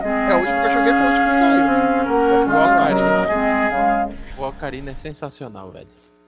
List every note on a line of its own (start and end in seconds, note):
0.00 0.42 G#3
0.00 0.44 C4
0.00 2.04 G#4
0.00 0.41 D#5
0.42 1.23 C#3
0.42 3.30 C#4
0.42 2.06 F5
1.24 1.65 C#4
1.66 2.07 C4
2.04 2.46 A#3
2.04 2.45 A#4
2.04 2.47 F#5
2.46 2.87 G#3
2.46 2.87 F4
2.46 2.88 F5
2.88 3.29 F#3
2.88 3.27 A#4
2.88 3.69 D#5
3.27 3.69 G#3
3.27 3.71 C4
3.27 4.09 G#4
3.69 4.10 C#3
3.69 4.12 G#3
3.69 4.10 F5